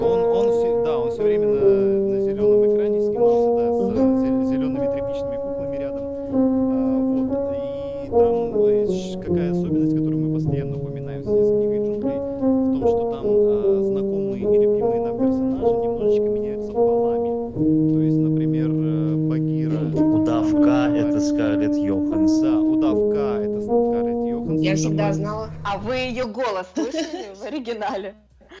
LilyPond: \new Staff \with { instrumentName = "tuba" } { \time 4/4 \tempo 4 = 76 ais4. gis8 g4 gis4 | ais4 c'4 cis'2 | c'4~ c'16 cis'4 ais8 gis8 fis8 f16~ | f16 dis4 cis4 gis4 cis'8 c'16~ |
c'16 ais8 gis8 g4 gis8 ais8 c'8 ais16~ | ais16 gis4 ais4 dis4.~ dis16~ | dis4~ dis16 dis'8. d'2 | dis'4 gis4 ais4 dis4 | }